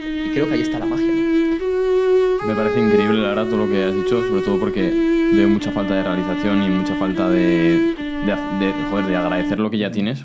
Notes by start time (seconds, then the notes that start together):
0.00 D#4
0.82 E4
1.59 F#4
2.39 G#4
3.16 F#4
4.78 E4
5.59 D4
7.14 E4
7.97 D4